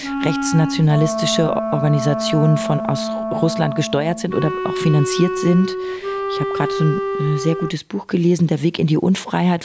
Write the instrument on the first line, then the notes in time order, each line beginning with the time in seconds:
clarinet
0.00 C#4
0.85 A3
4.28 F#4
6.01 G4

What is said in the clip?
rechtsnationalistische Organisationen von aus Russland gesteuert sind oder auch finanziert sind. Ich habe gerade so ein äh, sehr gutes Buch gelesen, Der Weg in die Unfreiheit